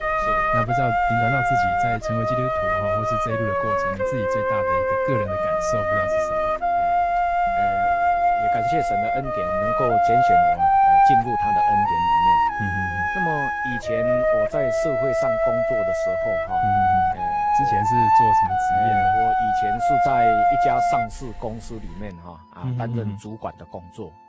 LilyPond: \new Staff \with { instrumentName = "flute" } { \time 4/4 \tempo 4 = 91 dis''4 f''2 dis''4~ | dis''4 cis''4 c''2 | dis''2 f''2~ | f''2 dis''4 f''4 |
g''4 gis''4 ais''4 gis''4~ | gis''4 dis''4 e''2~ | e''4 fis''4 gis''4 a''4 | fis''2 f''2 | }